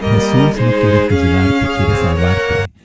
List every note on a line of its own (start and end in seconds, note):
0.00 0.53 G3
0.00 0.54 A#3
0.00 0.54 A#4
0.00 0.54 D#5
0.54 1.09 G#3
0.54 1.10 D#4
0.54 1.60 G#4
0.54 1.09 C5
1.09 1.90 C#4
1.09 1.63 C#4
1.09 2.15 F5
1.63 2.16 G#4
1.63 2.65 C#5
1.90 2.15 C4
2.15 2.65 A#3
2.15 2.65 A#4
2.15 2.65 F#5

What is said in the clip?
Jesús no quiere juzgarte, quiere salvarte.